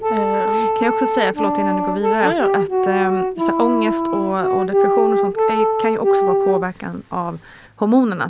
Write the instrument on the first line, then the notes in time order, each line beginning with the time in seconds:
saxophone
0.00 A4
1.33 D4
2.00 A4
2.37 G4
2.66 F#4
3.33 E4
4.36 F#4
4.68 G4
5.33 A4
5.99 G4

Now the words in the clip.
Eh, Kan jag också säga, förlåt innan du går vidare, Ja, ja. att, um, så här, ångest och, och depression och sånt är, kan ju också vara påverkan av hormonerna